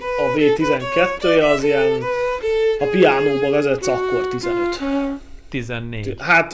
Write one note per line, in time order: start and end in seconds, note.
0.00 0.39 B4
0.39 0.59 A4
0.59 0.79 B4
0.79 1.19 C#5
1.20 1.40 D5
1.41 1.61 E5
1.61 2.00 A4
2.00 2.40 B4
2.42 2.79 A4
2.79 3.79 G#4
3.81 4.41 F#4
4.41 4.78 F4
4.78 5.18 C#4